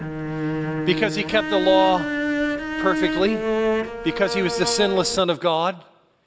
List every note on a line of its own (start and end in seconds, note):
0.00 1.29 D#3
1.29 1.94 D#4
1.94 2.58 D4
2.58 3.23 D#4
3.24 3.84 A3
3.84 5.13 A#3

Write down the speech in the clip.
because he kept the law perfectly, because he was the sinless Son of God.